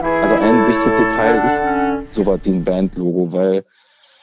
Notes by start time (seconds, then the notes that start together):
0.00 E3 E4 G#4 E5
0.40 A3 A4 C#5
0.81 A2
1.17 D3 D4 F#5
1.61 C#4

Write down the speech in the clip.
also ein wichtiges Detail ist so was wie ein Bandlogo, weil